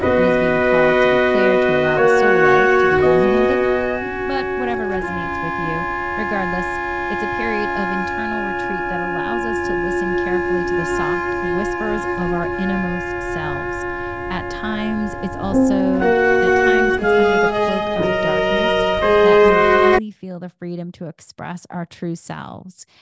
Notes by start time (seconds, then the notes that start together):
0.00 B3 F#4 B4 D#5
1.96 A#3 C#5 F#5
3.01 B3 D#5 G#5
4.00 C#4 C#5
5.01 F4
15.52 C4
15.99 A#3 F#4 F#5
16.98 G#3 G#4 F5
17.51 D#5
18.00 F#3 A#4
19.01 G#3 G#4 C5
19.51 F#4